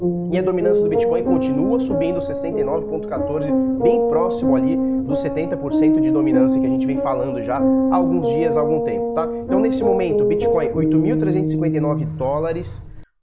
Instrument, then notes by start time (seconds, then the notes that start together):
tuba
0.00 F3
0.31 F#3
0.60 G#3
0.92 A#3
1.25 C4
1.89 C#4
2.51 G#3
3.16 C#4
3.47 C4
3.79 A#3
4.41 C4
5.09 C#4
5.69 D#4
6.31 C4
6.94 C#4
7.57 C4
8.20 A#3
9.48 C4
9.81 A#3
10.08 G#3
10.40 A#3
10.74 D#3